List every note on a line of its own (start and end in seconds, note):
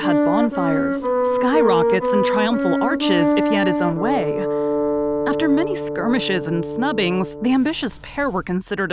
0.00 0.49 D4
0.50 0.99 C#4
1.01 1.50 B3
1.51 1.99 A#3
1.99 2.48 B3
2.49 2.98 C#4
2.98 3.94 D4
3.94 7.50 D3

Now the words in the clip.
had bonfires, skyrockets, and triumphal arches if he had his own way. After many skirmishes and snubbings, the ambitious pair were considered